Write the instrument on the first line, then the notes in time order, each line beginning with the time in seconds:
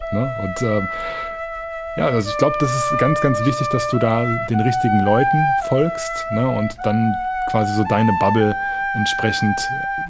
flute
0.00 E5
2.24 D5
3.92 E5
4.51 F#5
5.05 G5
5.61 E5
6.77 F#5
7.84 A5
8.39 G5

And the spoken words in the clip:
Ne? Und ähm, ja, also ich glaube, das ist ganz, ganz wichtig, dass du da den richtigen Leuten folgst ne? und dann quasi so deine Bubble entsprechend